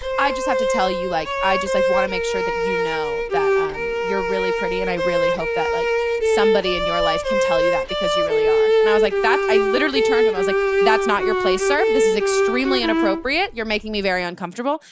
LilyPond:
\new Staff \with { instrumentName = "violin" } { \time 4/4 \tempo 4 = 145 c''2. cis''4 | c''4 ais'2. | g'4 ais'2. | c''4 ais'2 a'4 |
d''4. c''4. d''4 | a'2 g'2 | a'4 g'2 fis'4 | g'8 a'4 g'4 fis'8 e'4 | }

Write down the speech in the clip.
I just have to tell you like I just like want to make sure that you know that um you're really pretty and I really hope that like somebody in your life can tell you that because you really are. And I was like that's I literally turned to him. I was like that's not your place, sir. This is extremely inappropriate. You're making me very uncomfortable.